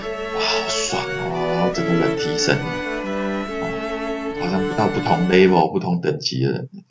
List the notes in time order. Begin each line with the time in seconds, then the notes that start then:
0.00 A3 A4 C#5 E5
0.87 A#3 F#4 F#5
1.30 B3 B4 D5
1.73 C#4 E4 A4 E5
2.17 D4 F#5
2.40 C#4
2.60 B3 B4
2.84 A3
3.03 G3 E5
3.46 A3 C#4 A4
4.31 D3 D4 F#5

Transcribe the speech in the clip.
哇好爽哦，然后整个人提升了，好像不到不同 level、不同等级的人